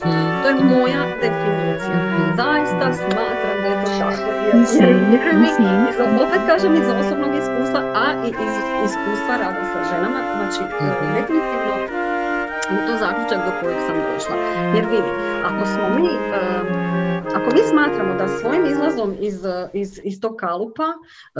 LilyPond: <<
  \new Staff \with { instrumentName = "clarinet" } { \time 4/4 \tempo 4 = 101 d''2 cis''2 | b'4 d''2 e''4 | g''4. f''8 e''4 d''4 | e''2 g''4 a''4 |
f''2. dis''4 | f''4 g''4 f''4 dis''4~ | dis''4 cis''4 dis''4 c''4 | cis''4 c''4 ais'2 | }
  \new Staff \with { instrumentName = "trumpet" } { \time 4/4 a'4 b'2 ais'4 | fis'4 b'4. a'8 g'4~ | g'1~ | g'2 c''4 a'4~ |
a'2 d''4 c''4 | ais'2~ ais'8 gis'8 g'4 | c''4 ais'2 gis'4~ | gis'8 g'8 gis'2 g'4 | }
  \new Staff \with { instrumentName = "saxophone" } { \time 4/4 fis'2 g'4 fis'8 e'8 | d'4 fis'4 g'4 c'8. b16 | c'4 d'4 c'4 b4 | c'2 e'2 |
f'2 gis'4 g'4 | f'4 dis'4 d'4 dis'4 | f'2 dis'2 | cis'4 dis'4 f'4 dis'8 cis'8 | }
  \new Staff \with { instrumentName = "cello" } { \time 4/4 d'8 cis'8 b4 e4 fis4 | b,4 b8 a8 g4 c'4 | a4 b4 c'4 g4 | c2 c'4 cis'4 |
d'2 ais4 c'4 | d'4 dis'4 ais4 c'8 ais8 | a8 f8 ais8 gis8 g4 gis8 g8 | f4 dis4 cis4 dis4 | }
>>